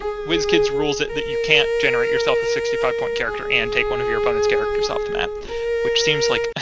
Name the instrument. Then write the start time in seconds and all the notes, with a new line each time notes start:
viola
0.00 G#4
1.09 A#4
3.25 G#4
5.48 A#4